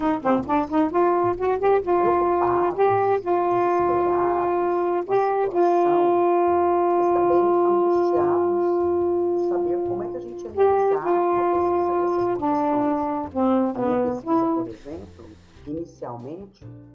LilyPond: \new Staff \with { instrumentName = "saxophone" } { \time 4/4 \tempo 4 = 131 dis'8 c'8 d'8 dis'8 f'4 fis'8 g'8 | f'2 g'4 f'4~ | f'2. g'4 | f'1~ |
f'1~ | f'2. g'4 | f'2. d'4~ | d'4 c'4 b4 e'4 | }